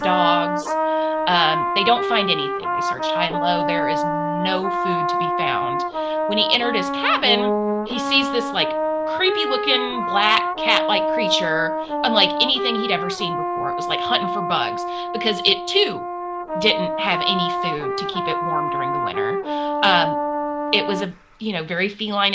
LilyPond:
\new Staff \with { instrumentName = "trombone" } { \time 4/4 \tempo 4 = 91 d'4 dis'4 f'4 g'4 | f'8 dis'8 d'2 f'4~ | f'4 dis'4 cis'4 gis4 | cis'4 dis'4 gis'4 f'4 |
dis'2 d'4 g'4 | f'1~ | f'4 dis'4 f'4 g'8 f'8~ | f'4 g'8 d'2~ d'8 | }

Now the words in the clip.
dogs um, they don't find anything. They searched high and low. There is no food to be found. When he entered his cabin, he sees this like creepy looking black cat like creature, unlike anything he'd ever seen before. It was like hunting for bugs because it too didn't have any food to keep it warm during the winter. Um, it was a you know very feline